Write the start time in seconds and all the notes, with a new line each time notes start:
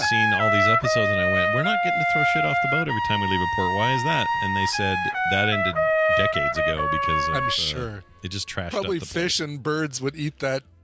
0.00 G#5
0.39 E5
0.83 D#5
1.63 F5
2.87 A#5
4.72 G#5
5.14 F#5
5.51 E5
5.75 D#5
6.33 E5
6.55 D#5
6.77 C#5